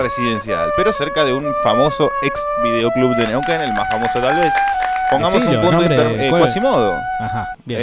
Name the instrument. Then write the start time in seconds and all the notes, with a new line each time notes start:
flute
0.00 C#5
0.47 D5
0.94 C#5
1.43 D5
1.88 C#5
2.34 D5
2.82 E5
3.33 F#5
4.26 G5
4.73 F#5
5.18 E5
6.15 F#5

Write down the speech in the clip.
residencial, pero cerca de un famoso ex videoclub de Neuquén, el más famoso tal vez. Pongamos Decilo, un punto nombre inter de- eh. Quasimodo. Ajá, bien.